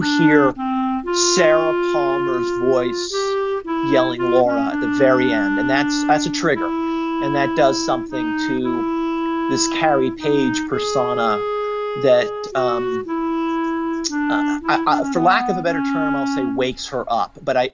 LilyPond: \new Staff \with { instrumentName = "clarinet" } { \time 4/4 \tempo 4 = 115 d'4 c'4 f'2~ | f'2 g'4 e'4 | f'8 cis'8 d'2.~ | d'8 e'2. dis'8~ |
dis'8 e'2. dis'8~ | dis'8 gis'2.~ gis'8 | fis'4 e'2 d'4 | e'8 d'16 cis'16 b4 cis'2 | }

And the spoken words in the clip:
hear Sarah Palmer's voice yelling Laura at the very end, and that's that's a trigger, and that does something to this Carrie Page persona that um, uh, I, I, for lack of a better term, I'll say wakes her up. But I,